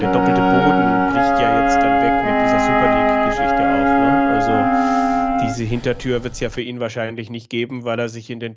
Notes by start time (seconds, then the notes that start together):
0.00 F#3 C#4 A#4 F#5
1.09 C#3 G#4 F5
2.23 G#3 C4 D#5
3.33 C#3 C#4 F5
4.44 C4